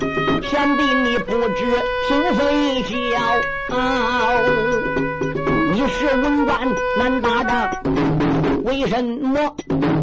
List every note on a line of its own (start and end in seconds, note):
0.00 0.41 D#5
0.42 1.24 C#5
1.26 2.91 B4
2.92 3.71 C#5
3.71 5.35 B4
5.35 5.76 C#5
5.76 6.37 B4
6.37 6.57 A#4
6.60 7.22 B4
7.22 7.42 A#4
7.42 7.83 F#4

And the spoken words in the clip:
：“贤弟，你不知听分晓。”你是文官难打仗，为什么